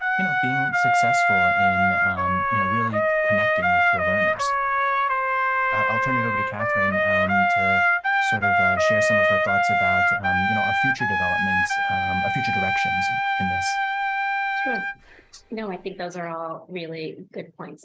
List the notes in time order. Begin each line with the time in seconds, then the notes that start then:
0.00 F#5
0.72 F5
2.16 C#5
2.92 D#5
3.62 F5
3.98 D#5
4.38 C#5
5.09 C5
6.58 D5
6.91 D#5
7.28 F5
8.03 G5
8.41 F5
8.76 D#5
9.47 F5
10.23 G5
10.98 G#5
11.68 G5